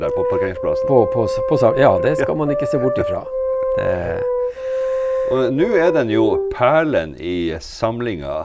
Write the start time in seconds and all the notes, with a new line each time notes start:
0.00 B4
0.53 C5
2.44 D5
3.23 C5
4.02 B4
4.54 C5
5.55 B4
6.07 G4